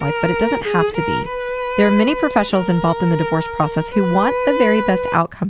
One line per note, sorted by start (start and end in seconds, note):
0.00 0.62 A#4
0.63 0.93 G#4
0.93 1.24 A#4
1.24 2.49 B4
2.51 3.91 A#4
3.91 5.16 B4